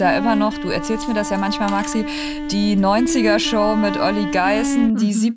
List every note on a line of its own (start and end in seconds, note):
0.00 0.49 C#4
0.50 2.96 D4
2.96 3.44 E4
3.44 4.42 D4
4.42 4.90 C#4